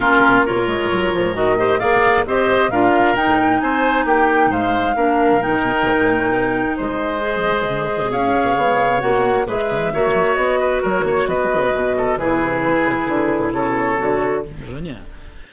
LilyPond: <<
  \new Staff \with { instrumentName = "flute" } { \time 4/4 \tempo 4 = 133 ais'4 cis''2 dis''4 | f''4 dis''4 f''4 g''4 | gis''4 g''4 f''2 | g''2. dis''4~ |
dis''2 f''2 | fis''4 e''2 dis''4 | cis''4 dis''2 b'4~ | b'2 cis''2 | }
  \new Staff \with { instrumentName = "oboe" } { \time 4/4 f'4 ais'2~ ais'8 c''8 | d''4 c''4 ais'2 | c''4 g'4 c''4 ais'4~ | ais'2. c''4~ |
c''2 cis''2~ | cis''4 b'4 cis''4. b'8 | ais'8 cis''8 b'4. a'8 gis'4~ | gis'2 a'2 | }
  \new Staff \with { instrumentName = "clarinet" } { \time 4/4 cis'4 f'2 fis'8 g'8 | gis'4 g'4 f'4 dis'4~ | dis'2. d'4 | dis'1 |
gis'1 | fis'4 gis'4 fis'2~ | fis'2. e'4~ | e'2. fis'4 | }
  \new Staff \with { instrumentName = "bassoon" } { \time 4/4 ais4. gis8 fis8 f8 dis4 | ais4 c'4 d'4 dis'4 | c'4 ais4 gis4 ais4 | dis2. gis4~ |
gis2 cis'4 b4 | ais4 gis4 ais4 b4 | fis8 ais8 b4 b,4 e4~ | e4 d4 cis4 d4 | }
>>